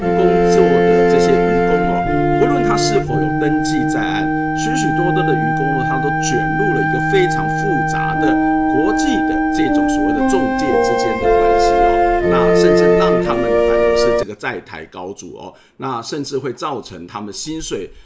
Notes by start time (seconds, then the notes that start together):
0.00 F3 C4 A4 F5
2.01 D3 F4 A#4
3.05 D#3 D#4 G5
8.14 D#4
9.66 D4
10.15 C4 C5
10.68 A#3
11.20 A3 F4 F5
12.20 F3 A4 D#5
13.24 A#3 A#4 D5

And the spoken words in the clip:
工作的这些渔工哦，不论他是否有登记在案，许许多多的渔工呢，他都卷入了一个非常复杂的国际的这种所谓的中介之间的关系哦，那甚至让他们反而是这个在台高筑哦，那甚至会造成他们薪水